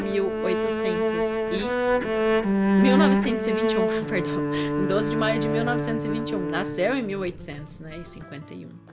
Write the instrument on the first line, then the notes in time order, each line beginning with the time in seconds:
cello
0.00 A3
1.60 B3
2.04 A3
2.43 G3
3.24 A3
4.02 D3